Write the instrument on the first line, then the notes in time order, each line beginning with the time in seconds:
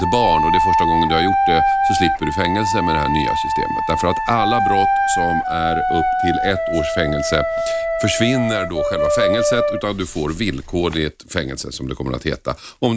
flute
0.00 A5
1.08 G5
2.20 A5
4.36 G5
5.42 F#5
6.52 E5
8.74 D5